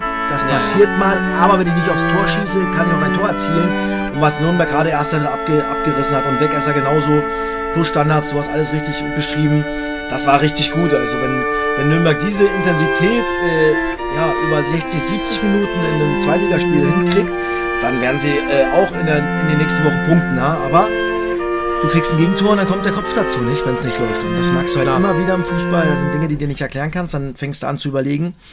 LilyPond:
<<
  \new Staff \with { instrumentName = "oboe" } { \time 4/4 \tempo 4 = 73 a'2 cis''4 d''4 | e''8 fis''16 g''16 fis''4 e''2~ | e''2 fis''2~ | fis''2. g''4 |
a''4 ais''4 g''4 a''4~ | a''4 g''2 f''4~ | f''4 c''4 d''4 dis''4~ | dis''4 f''8 dis''8 cis''4 c''4 | }
  \new Staff \with { instrumentName = "oboe" } { \time 4/4 e'4 fis'4 g'4 a'4 | b'4 a'2.~ | a'1~ | a'4 d''2 c''4~ |
c''4 d''4 c''2~ | c''8 d''16 e''16 d''4 c''8 g'8 a'4~ | a'4 c''4 ais'2 | a'8 ais'8 c''4. ais'4 a'8 | }
  \new Staff \with { instrumentName = "viola" } { \time 4/4 cis'4. d'8 e'4 d'4~ | d'2 cis'2~ | cis'2 d'2~ | d'4 a'2 g'4 |
f'8 e'8 f'4 e'4 f'4~ | f'2 e'4 c'4~ | c'4 f'2 g'4 | fis'4 f'2. | }
  \new Staff \with { instrumentName = "cello" } { \time 4/4 a8 gis8 fis4 e4 fis4 | g4 d4 a2~ | a2 d'2~ | d'2. e'4 |
f'4 ais4 c'8 ais8 a8 g8 | f4 ais4 c'4 f4~ | f4 a4 ais4 g4 | c'8 ais8 a8 f8 ais4 f4 | }
>>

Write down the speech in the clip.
Das Ja, passiert mal, aber wenn ich nicht aufs Tor schieße, kann ich auch kein Tor erzielen. Und was Nürnberg gerade erst wieder abge, abgerissen hat und Wegesser genauso, Push-Standards, du hast alles richtig beschrieben, das war richtig gut. Also wenn, wenn Nürnberg diese Intensität äh, ja, über 60, 70 Minuten in einem Zweitligaspiel hinkriegt, dann werden sie äh, auch in, der, in den nächsten Wochen punkten. Ja? Aber du kriegst ein Gegentor und dann kommt der Kopf dazu, nicht, wenn es nicht läuft. Und das merkst du halt Klar. immer wieder im Fußball. Das sind Dinge, die du nicht erklären kannst. Dann fängst du an zu überlegen